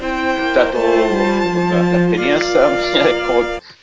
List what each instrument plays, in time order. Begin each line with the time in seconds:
0.00 cello C4, viola E4, violin C5 G5
0.38 cello A#3
0.73 cello A3, viola F4, violin A5
1.09 cello G3
1.43 cello F3
2.16 cello A#3, violin D5 F5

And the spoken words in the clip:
trato, la, experiencia mía es como,